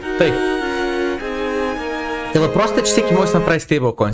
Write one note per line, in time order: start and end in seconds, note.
0.00 0.60 D#4
0.00 0.60 F#4
0.00 1.18 A#4
0.00 1.19 F#5
0.60 1.18 C#4
0.60 1.19 F4
1.19 1.76 C4
1.19 2.37 D#4
1.19 1.78 G#4
1.19 2.37 G#5
1.76 2.35 A#3
1.76 2.37 A#4
2.37 3.52 G#3
2.37 3.52 G#4
2.37 3.52 C5
2.37 3.52 D#5